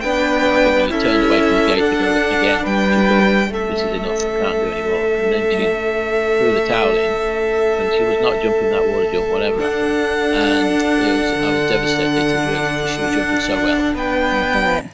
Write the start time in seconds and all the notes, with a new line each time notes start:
0.00 B3 D4 B4 G5
0.88 C#4 E4 A4 E5
1.78 D4 F#5
2.62 G3 B4 G5
3.49 A3 C#4 A4 E5
9.58 D4 F#5
11.34 D3
13.08 D4
13.94 B3 B4 G5